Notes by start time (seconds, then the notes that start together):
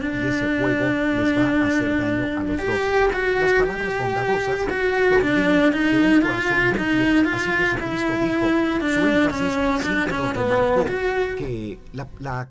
0.00 D4
2.58 G4
3.12 F#4
3.63 G4
4.69 F#4
5.21 D4
5.72 D#4
6.21 F4
6.77 D#4
7.24 F4
7.79 E4
8.80 D4
9.30 C#4
9.83 D4
10.10 C#4
10.34 B3
10.87 F#4